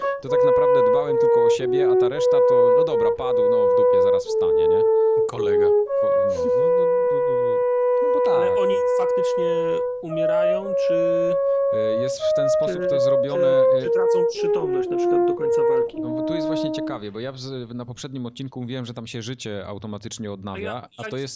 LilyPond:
\new Staff \with { instrumentName = "horn" } { \time 4/4 \tempo 4 = 113 cis''8 b'4. ais'4 fis'4 | b'4. ais'8 b'2 | a'2 gis'4 cis''4 | b'1~ |
b'2. dis''4 | cis''2. dis''4 | cis''4 c''4 ais'4 gis'8 fis'8 | f'4 ais'4 dis'2 | }